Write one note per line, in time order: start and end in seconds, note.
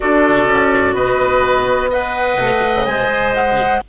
0.00 0.45 D4
0.00 1.90 F#4
0.00 0.95 A4
0.00 0.94 D5
0.45 0.93 C#4
0.93 2.36 B3
0.93 1.90 B4
0.93 1.89 D#5
1.90 2.86 B4
1.90 3.80 D#5
1.90 2.85 F#5
2.39 2.86 A3
2.85 3.81 G#3
2.85 3.82 C5
2.85 3.33 G#5
3.34 3.82 F#5